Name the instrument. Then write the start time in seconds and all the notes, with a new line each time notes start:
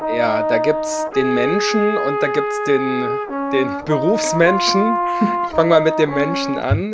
trombone
0.00 D#4
1.12 G#4
3.28 C#4
3.87 D#4
4.44 F4
5.51 D#4
6.09 C#4